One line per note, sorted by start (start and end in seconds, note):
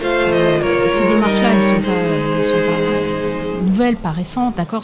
0.00 0.61 A3
0.00 1.21 F4
0.00 0.60 C5
0.00 0.32 F5
0.32 0.61 D#5
0.60 0.92 A#3
0.60 1.81 A#4
0.60 1.21 C#5
0.93 1.22 G#3
1.21 1.83 G3
1.21 3.65 D#4
1.21 1.50 D#5
1.50 1.80 C#5
1.82 3.66 G#3
1.82 3.66 G#4
1.82 3.64 C5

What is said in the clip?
euh, ces démarches-là, elles ne sont pas, elles sont pas nouvelles, pas récentes, d'accord?